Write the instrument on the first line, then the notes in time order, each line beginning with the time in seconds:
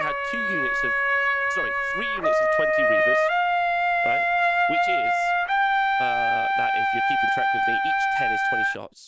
trumpet
0.00 C#5
2.22 D#5
3.28 F5
5.47 G5